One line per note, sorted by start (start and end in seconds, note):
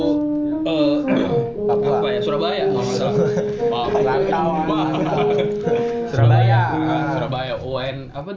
0.00 0.51 D4
0.51 0.76 D#4
0.76 1.02 D4
1.02 1.28 C4
1.28 1.54 A#3
1.56 2.58 G#3
2.58 3.07 G3
3.07 3.58 G#3
3.58 3.84 A#3
3.86 4.11 G#3
4.11 4.37 G3
4.37 4.62 F3
4.62 5.13 D#3
5.13 5.63 G#3
5.63 6.14 A#3
6.16 6.67 A#2
6.68 7.19 D#3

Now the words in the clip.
eh Papua. Apa ya? Surabaya. salah. Papua. Papua. rantau. Surabaya. Ah, Surabaya. UN apa